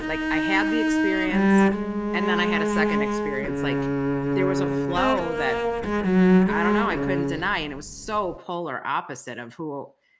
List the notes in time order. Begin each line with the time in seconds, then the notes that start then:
0.00 D#4
1.31 G3
1.71 G#3
3.46 C#3
4.96 C4
5.18 A#3
5.84 G#3
6.04 F#3
6.46 G#3
6.94 C#3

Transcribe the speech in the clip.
Like I had the experience and then I had a second experience. Like there was a flow that I don't know, I couldn't deny. And it was so polar opposite of who